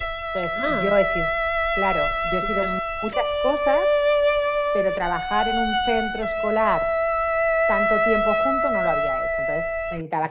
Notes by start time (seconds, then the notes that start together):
0.00 E5
3.12 D5
5.00 F#5
6.22 E5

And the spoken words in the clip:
Entonces, Ah. yo he sido, claro, yo he sido muchas cosas, pero trabajar en un centro escolar tanto tiempo junto no lo había hecho. Entonces, necesitaba